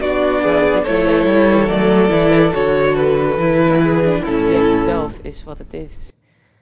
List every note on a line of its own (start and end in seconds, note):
0.00 0.85 B3
0.00 0.86 D4
0.00 0.42 F#4
0.00 0.84 D5
0.42 0.83 G#4
0.83 1.25 A3
0.83 1.66 E4
0.83 3.79 A4
0.83 1.68 C#5
1.25 1.67 G3
1.66 2.10 F#3
1.66 2.08 A3
1.66 2.53 D5
2.08 2.52 E3
2.08 2.51 E4
2.52 3.36 D3
2.52 3.37 F#4
2.52 2.96 C#5
2.96 4.22 B4
3.36 4.20 E3
3.36 4.02 E4
3.82 4.21 G#4
4.04 4.25 D4
4.21 5.10 A2
4.21 5.10 C#4
4.21 5.06 E4
4.21 5.09 A4